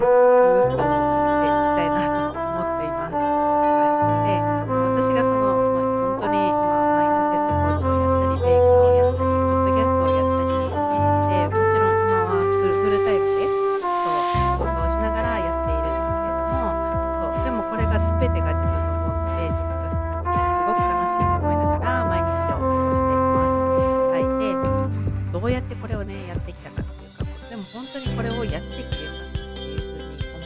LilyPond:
\new Staff \with { instrumentName = "trombone" } { \time 4/4 \tempo 4 = 77 b4 d'2 e'4 | d'2 c'2 | d'2 c'8. b4 c'16~ | c'4.~ c'16 d'4 a'4 g'16~ |
g'4.~ g'16 f'4 e'4~ e'16~ | e'1~ | e'2 f'4. d'8 | e'4 c'2. | }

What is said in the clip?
ブーストをかけていきたいなと思っています。はい、で、まあ、私がその、まあ、本当に、まあ、マインドセットコーチをやったりベーカーをやったりポッドキャストをやったりでもちろん今はフルフルタイムでそう仕事をしながらやっているんですけれどもそうでもこれが全てが自分のボンドで自分が好きなことですごく楽しいと思いながら毎日を過ごしています。はい、でどうやってこれをねやってきたかっていうかでも本当にこれをやってきて